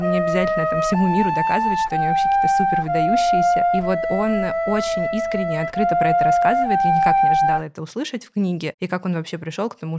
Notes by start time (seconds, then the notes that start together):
0.00 D#5
0.93 A5
1.89 G5
2.86 F5
3.81 E5
5.72 F5
6.64 G5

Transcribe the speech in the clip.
мне обязательно там всему миру доказывать, что они вообще какие-то супер выдающиеся. И вот он очень искренне, открыто про это рассказывает. Я никак не ожидала это услышать в книге, и как он вообще пришел к тому,